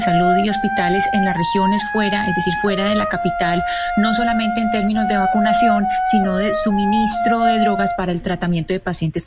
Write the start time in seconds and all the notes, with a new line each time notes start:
0.00 F5
0.48 G5
1.35 A#5
1.79 G#5
2.67 D#5
3.13 F5
4.92 F#5
5.34 F5
5.79 F#5
6.23 D#5
6.68 G#5
7.12 F5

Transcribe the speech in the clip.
salud y hospitales en las regiones fuera, es decir, fuera de la capital, no solamente en términos de vacunación, sino de suministro de drogas para el tratamiento de pacientes